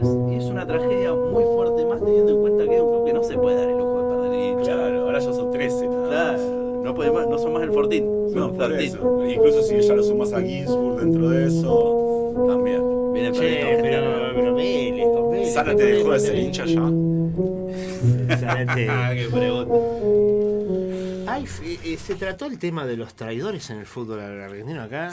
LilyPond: \new Staff \with { instrumentName = "tuba" } { \time 4/4 \tempo 4 = 90 b,4 b4 ais4 gis4 | ais4 b2.~ | b2~ b8 ais4 gis8~ | gis8 fis4 b8 a8 gis4 fis8 |
b8 e4 ais4 b4.~ | b8 ais4 b4 ais4 gis8~ | gis8 fis8 e4 fis4 b,4~ | b,4 b8 ais8 gis4 fis4 | }